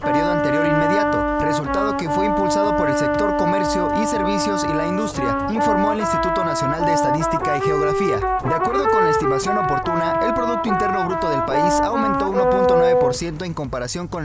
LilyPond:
\new Staff \with { instrumentName = "trombone" } { \time 4/4 \tempo 4 = 146 d'1 | cis'4 d'2.~ | d'1~ | d'8 cis'4 d'4 e'4.~ |
e'8 d'4 e'8 fis'8 g'4. | fis'8 e'8 fis'16 g'16 a'4 g'8 fis'4 | e'2 fis'4 e'4 | d'4 cis'4 b2 | }